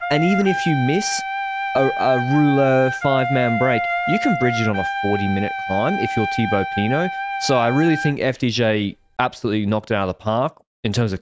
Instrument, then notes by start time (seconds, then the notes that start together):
trumpet
0.00 F5
0.44 G5
3.01 F5
4.73 G5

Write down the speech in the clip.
And even if you miss a, a ruler five man break, you can bridge it on a 40 minute climb if you're Thibaut Pinot. So I really think FDJ absolutely knocked it out of the park in terms of